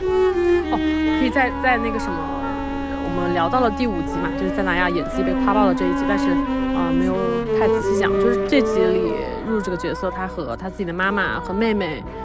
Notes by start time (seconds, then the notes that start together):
0.00 F#4
0.33 F4
0.63 D#4
1.34 C#4
5.13 C4
5.79 C#4
6.45 C4
7.15 A#3
7.47 A3
7.83 G3
8.51 A3